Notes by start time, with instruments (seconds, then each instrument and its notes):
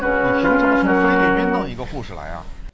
0.00 bassoon C#3, clarinet C#4, oboe F#4, flute B4
0.42 oboe F4
0.82 bassoon F#3, oboe F#4, flute A#4